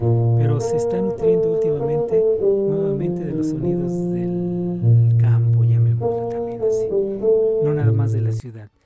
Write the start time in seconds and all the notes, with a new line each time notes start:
0.00 A#2
0.59 A#3
1.18 A3
1.79 A#3
2.08 A3
2.41 G3
2.99 F3
3.29 D#3
3.62 F3
4.81 A#2
6.01 A#3
6.59 A3
6.90 G3
7.21 A3
7.80 A2